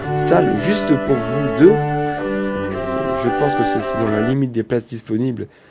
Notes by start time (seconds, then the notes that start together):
0.00 D3 D4 F#4 F#5
0.56 G3 B4 E5
1.08 A3 C#4 A4
1.63 D3 D4 F#5
2.17 G3 G4 B4
2.72 C4 E5
3.23 B3 D4 G5
3.78 C4 E5
4.08 B3 D4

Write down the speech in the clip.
salle juste pour vous deux. Euh, je pense que c'est dans la limite des places disponibles,